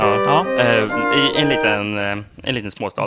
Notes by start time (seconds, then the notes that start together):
0.00 G3 G4 B4 D5
0.42 C4 C5 D#5
0.88 D4 F4 A#4 F5
1.33 D#4 G5